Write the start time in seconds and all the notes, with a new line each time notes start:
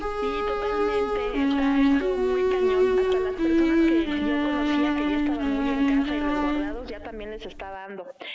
0.00 G#4
1.34 C#4
2.00 F#4
3.38 E4
4.05 D4
5.39 C#4
6.05 D4